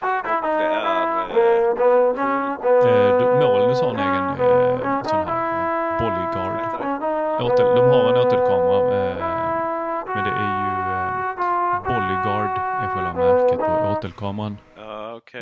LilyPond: \new Staff \with { instrumentName = "trombone" } { \time 4/4 \tempo 4 = 137 fis'8 e'8 dis'4 e'4 ais4 | b4 cis'4 b2~ | b4 cis'4 b4 cis'8 dis'8 | e'2.~ e'8 cis'8 |
dis'4 b2.~ | b4 e'2 fis'4~ | fis'2 f'4 fis'4~ | fis'2 b4 dis'4 | }